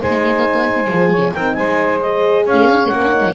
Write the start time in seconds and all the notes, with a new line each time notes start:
0.00 G#3 D#4 C5 G#5
0.87 F3 G#4
1.09 C#5
1.33 C4 D#4 A#4 G5
1.54 G#3 C5 G#5
2.01 G#4 D#5
2.44 C#4 C#5 F5
2.88 A#3 C#4 F#5
3.11 D#4